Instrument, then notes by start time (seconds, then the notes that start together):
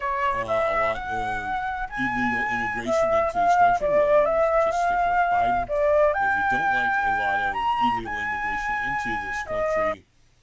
flute
0.00 C#5
0.47 E5
0.94 F#5
1.89 G#5
2.85 E5
3.32 F5
3.80 D5
4.25 E5
4.71 F5
5.68 D5
6.13 G5
7.53 A#5
8.04 G#5
9.46 D#5